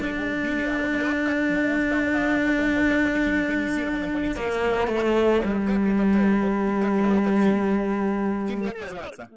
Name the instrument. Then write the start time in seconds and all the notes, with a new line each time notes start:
cello
0.00 D4
4.35 A#3
4.87 A3
5.44 G3